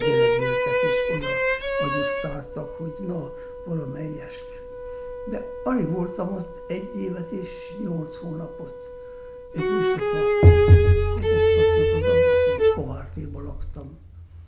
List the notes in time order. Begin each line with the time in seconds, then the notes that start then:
0.00 A#4
0.39 B4
1.21 C5
1.60 C#5
2.40 B4
9.58 F#4
9.98 G#4
11.22 A4
12.01 B4
12.57 A4